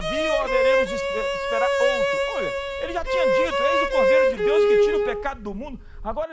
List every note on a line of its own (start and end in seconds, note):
0.00 0.43 D#5
0.46 0.86 C5
0.86 3.02 C#5
3.05 3.48 C5
3.48 3.90 C#5
3.90 4.33 C5
4.37 5.23 G#4